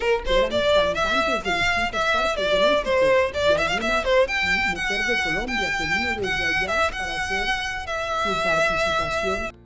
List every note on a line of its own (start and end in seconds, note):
0.00 0.23 A#4
0.26 0.49 C5
0.50 0.94 D5
0.94 1.42 E5
1.44 1.92 F5
1.92 2.36 E5
2.36 2.84 D5
2.84 3.31 C5
3.34 3.58 D5
3.58 3.67 E5
3.67 3.79 F5
3.81 4.04 E5
4.04 4.27 C5
4.27 4.75 G5
4.75 5.46 F#5
5.47 6.18 G5
6.23 6.67 F#5
6.67 6.91 E5
6.92 7.86 F#5
7.86 9.50 E5